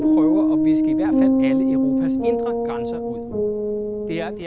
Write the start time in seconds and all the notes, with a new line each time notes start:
0.00 D#4
1.11 C4
2.19 A#3
3.31 G#3